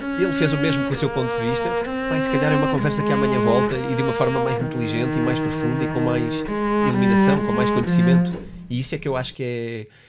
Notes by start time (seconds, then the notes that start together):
0.00 C#4
0.94 A#3
1.85 C4
2.78 G#3
3.71 A#3
4.60 D#3
6.47 G#3
6.93 G3
7.37 G#3
7.85 F3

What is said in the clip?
Ele fez o mesmo com o seu ponto de vista. Pai, se calhar é uma conversa que amanhã volta e de uma forma mais inteligente e mais profunda e com mais iluminação, com mais conhecimento. E isso é que eu acho que é,